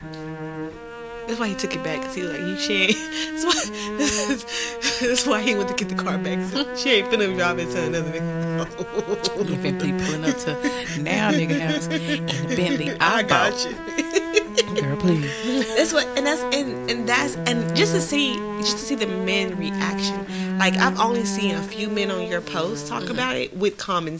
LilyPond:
\new Staff \with { instrumentName = "cello" } { \time 4/4 \tempo 4 = 83 dis4 ais4 c'4 d'4 | dis'4 gis4 ais4 b4 | fis4 b4 b,4 e4 | ais4 fis4 b4 e4~ |
e2 b4 e'4 | gis4 a4 b4 b,4 | e4 gis4 a4 g4 | fis4 g4 a4 d4 | }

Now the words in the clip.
That's why he took it back because he was like, she ain't. That's why. That's why he went to get the car back. So she ain't finna drive it to another nigga. You finna be pulling up to now nigga house in the Bentley. I, I got bought. you. Girl, please. That's what, and that's and and that's and just to see just to see the men reaction. Like I've only seen a few men on your post talk Mm-hmm. about it with common